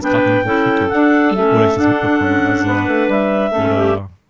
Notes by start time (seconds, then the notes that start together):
0.00 B3 D4 B4 G5
0.44 C#4 E4 A4
0.89 D4 F#5
1.34 A3 C#4 E5
1.74 D4 F#5
2.19 C#4
2.66 B3 B4
2.87 A3
3.08 G3 E5
3.51 A3 C#4 A4
3.75 G4